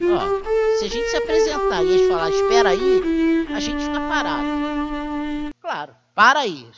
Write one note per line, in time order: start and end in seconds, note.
0.00 0.19 F4
0.19 0.41 G4
0.45 0.88 A4
0.90 1.28 A#4
1.28 1.49 A4
1.53 1.74 G4
1.74 2.18 F#4
2.19 2.79 G4
2.79 3.01 F#4
3.03 3.46 E4
3.47 5.52 D4